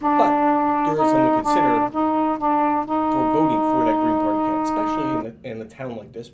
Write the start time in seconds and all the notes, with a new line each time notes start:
0.01 D4
0.95 D#4
1.42 D4
1.91 D#4
2.38 D4
2.85 D#4